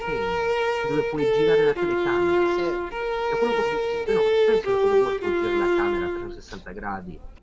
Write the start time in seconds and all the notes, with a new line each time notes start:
0.00 A#4
1.18 A4
1.75 F4
2.90 A#4
4.05 A4
4.64 G4
5.21 F4